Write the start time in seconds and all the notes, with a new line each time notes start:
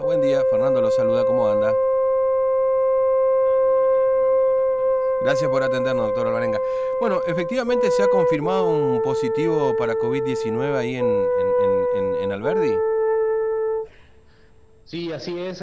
0.00 C5
7.66 B4
8.41 A4
10.97 B4
12.41 A4